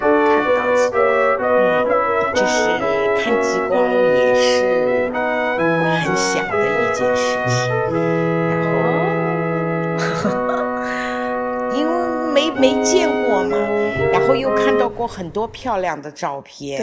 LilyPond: <<
  \new Staff \with { instrumentName = "trumpet" } { \time 4/4 \tempo 4 = 129 d''2 e''4 dis''4 | e''4 fis''4 e''2 | dis''2~ dis''8 e''8 fis''4 | gis''4 fis''4 e''4 dis''4~ |
dis''4 e''2.~ | e''2 dis''2~ | dis''2. fis''4~ | fis''4 e''2 dis''4 | }
  \new Staff \with { instrumentName = "horn" } { \time 4/4 a'4 b'4 cis''4 b'4~ | b'8 ais'8 b'8 a'8 gis'4 fis'4~ | fis'2. b'4~ | b'4 ais'4 b'2~ |
b'1~ | b'1~ | b'2. gis'4~ | gis'2 g'4 gis'4 | }
  \new Staff \with { instrumentName = "trombone" } { \time 4/4 fis'2 g'4 fis'4 | e'4 dis'4 e'4 cis'4 | b2. dis'4 | e'8 dis'8 cis'4 gis'4 fis'4~ |
fis'8 a'8 gis'2.~ | gis'2 fis'2~ | fis'2. dis'4~ | dis'4 gis4 ais4 c'4 | }
  \new Staff \with { instrumentName = "tuba" } { \time 4/4 d'4 b4 ais4 b4 | cis'4 b4 cis'4 ais4 | b1 | e4 fis4 gis8 ais8 b4 |
b,4 e2.~ | e2 b2~ | b2. c'4~ | c'4 cis'4 cis4 gis4 | }
>>